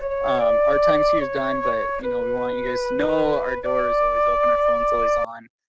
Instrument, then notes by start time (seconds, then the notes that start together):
flute
0.00 C#5
0.39 D5
1.20 C#5
2.02 B4
3.63 D5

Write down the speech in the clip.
um, our time's here is done, but you know, we want you guys to know our door is always open, our phone's always on,